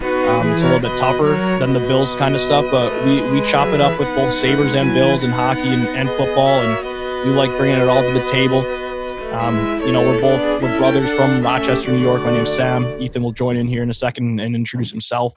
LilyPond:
<<
  \new Staff \with { instrumentName = "violin" } { \time 4/4 \tempo 4 = 147 b'4. cis''8 dis''4 cis''4 | dis''1~ | dis''8. e''4 fis''2 gis''16~ | gis''8. fis''2 dis''4 e''16~ |
e''8. dis''2.~ dis''16~ | dis''2. e''4 | cis''4 d''4 e''8 g''8 fis''4 | e''4 d''2. | }
  \new Staff \with { instrumentName = "violin" } { \time 4/4 fis'4 gis'8 ais'8 b'4 ais'4 | b'1~ | b'1~ | b'2.~ b'8. cis''16~ |
cis''8. b'2.~ b'16~ | b'1 | a'4. gis'8 a'2~ | a'8 g'8 fis'2. | }
  \new Staff \with { instrumentName = "viola" } { \time 4/4 dis'4 e'4 fis'2~ | fis'2.~ fis'8. gis'16~ | gis'4.~ gis'16 dis'2 e'16~ | e'8. dis'2 gis'4 fis'16~ |
fis'1~ | fis'2. e'4~ | e'4 d'4 e'4 d'4 | cis'4 a2. | }
  \new Staff \with { instrumentName = "cello" } { \time 4/4 b4 e4 b,4 fis4 | b,2~ b,8. a4 gis16~ | gis8. fis8 e8 b4 a8 gis8 fis16~ | fis16 e8 b2. ais16~ |
ais8. b2.~ b16~ | b2~ b8 a8 gis4 | a4 b4 cis'4 d'4 | a4 d2. | }
>>